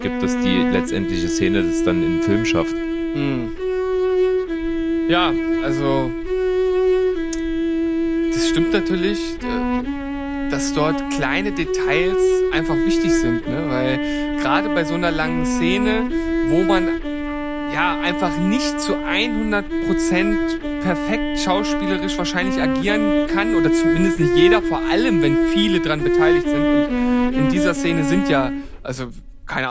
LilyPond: \new Staff \with { instrumentName = "viola" } { \time 4/4 \tempo 4 = 67 b4 e'2. | fis'4 e'2 fis'4 | e'2~ e'8 b8 cis'4~ | cis'4 fis'4 e'4 d'4~ |
d'4 b4 e'4 d'4~ | d'2 e'4 d'4~ | d'4 c'8 d'8 e'4 f'8 e'8~ | e'4 f'8 d'8 b8 c'16 d'16 cis'4 | }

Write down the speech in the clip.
gibt, dass die letztendliche Szene das dann in den Film schafft. Mm. Ja, also das stimmt natürlich, äh, dass dort kleine Details einfach wichtig sind, ne? Weil gerade bei so einer langen Szene, wo man ja einfach nicht zu 100 Prozent perfekt schauspielerisch wahrscheinlich agieren kann oder zumindest nicht jeder, vor allem wenn viele dran beteiligt sind. Und in dieser Szene sind ja also keine